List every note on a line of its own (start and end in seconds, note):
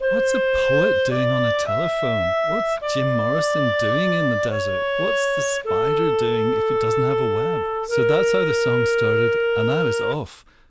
0.00 1.10 C5
1.10 1.66 D5
1.66 2.79 E5
2.80 4.50 D5
4.50 5.63 C#5
5.64 7.88 A4
7.88 10.14 A#4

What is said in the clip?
What's a poet doing on a telephone? What's Jim Morrison doing in the desert? What's the spider doing if it doesn't have a web? So that's how the song started, and I was off,